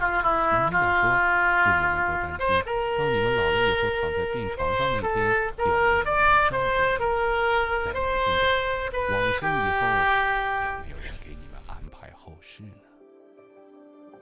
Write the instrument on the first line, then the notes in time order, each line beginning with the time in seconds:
oboe
0.00 F4
0.22 E4
0.71 F4
2.38 C5
2.65 A#4
4.57 C5
5.02 A4
5.58 A#4
6.05 D5
6.52 C5
6.99 A#4
7.94 C5
8.92 B4
9.41 G4